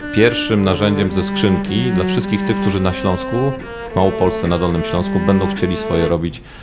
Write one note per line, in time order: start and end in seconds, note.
0.00 0.53 D4
0.53 1.09 D3
1.09 1.65 G3
1.67 2.21 F#3
2.21 2.76 G3
2.76 3.60 C4
3.62 3.90 A#3
3.90 4.46 A3
4.48 4.74 A#3
4.74 5.00 A3
5.00 5.56 G3
5.58 6.12 A3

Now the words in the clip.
pierwszym narzędziem ze skrzynki dla wszystkich tych, którzy na Śląsku, Małopolsce, na Dolnym Śląsku będą chcieli swoje robić